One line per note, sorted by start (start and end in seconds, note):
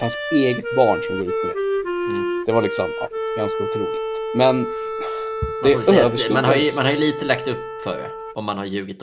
0.00 0.62 D5
0.62 1.24 A#4
1.25 1.54 A4
1.54 1.83 G4
1.83 2.45 F4
2.47 3.09 A#4
3.10 8.35 A4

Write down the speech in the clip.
Hans eget barn som går ut med det. Mm. Det var liksom ja, ganska otroligt. Men det överskuggar... Man har, ju, man har ju lite lagt upp för det, om man har ljugit